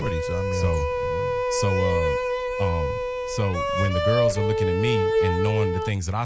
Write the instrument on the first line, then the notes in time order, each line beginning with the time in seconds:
violin
0.00 B4
3.53 C#5
3.90 D5
4.35 A4